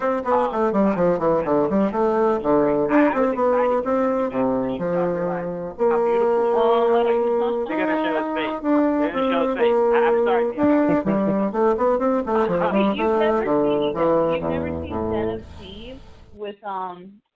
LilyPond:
\new Staff \with { instrumentName = "bassoon" } { \time 4/4 \tempo 4 = 125 c'8 b8 a8 g8 f8 e8 d8 g8 | a4 d4 d'8 c'8 b4 | c'4 c4 f2 | ais1 |
dis'2 d'4 c'4 | ais2 d'4 g4 | a8 b8 c'8 a8 f8 g8 a4 | d4 e4 e,4 a,4 | }